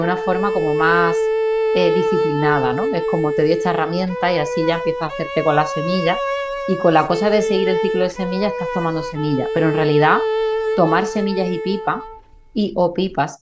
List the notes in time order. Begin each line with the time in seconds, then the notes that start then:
0.00 A4
4.08 B4
5.08 C#5
7.09 A4
8.15 B4
9.14 A4